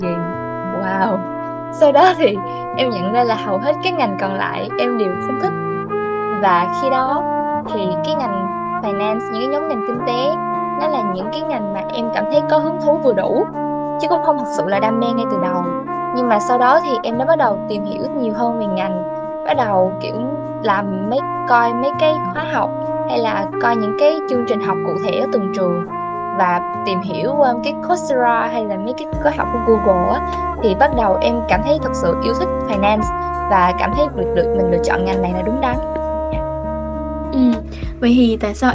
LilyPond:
\new Staff \with { instrumentName = "trombone" } { \time 4/4 \tempo 4 = 51 e'2 f'2 | g'4 gis'8 f'8 d'8 dis'8 f'8 g'8~ | g'8 f'4 dis'2 d'8~ | d'8 c'4 f'4 dis'4.~ |
dis'2 f'4 dis'4 | g'2 f'4 dis'4~ | dis'4 f'4 dis'4 c'4 | f'4 ais4 dis'2 | }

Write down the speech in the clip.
gì. Wow. Sau đó thì em nhận ra là hầu hết các ngành còn lại em đều không thích. Và khi đó thì cái ngành finance những cái nhóm ngành kinh tế nó là những cái ngành mà em cảm thấy có hứng thú vừa đủ chứ cũng không thật sự là đam mê ngay từ đầu nhưng mà sau đó thì em đã bắt đầu tìm hiểu nhiều hơn về ngành bắt đầu kiểu làm mấy coi mấy cái khóa học hay là coi những cái chương trình học cụ thể ở từng trường và tìm hiểu um, cái Coursera hay là mấy cái khóa học của Google á thì bắt đầu em cảm thấy thật sự yêu thích finance và cảm thấy việc được mình lựa chọn ngành này là đúng đắn. Ừ, vậy thì tại sao